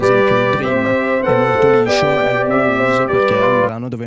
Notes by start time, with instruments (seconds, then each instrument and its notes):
0.00 tuba G3, trombone G4, horn B4, trumpet D5
0.62 tuba C4, horn C5, trumpet E5
1.22 tuba B3, trombone A4, trumpet F#5
1.56 tuba A3
1.85 tuba B3, trombone G4, horn D5, trumpet G5
2.46 tuba C4, trumpet E5
2.78 horn C5
3.07 tuba G3, horn B4, trumpet D5
3.40 trombone F4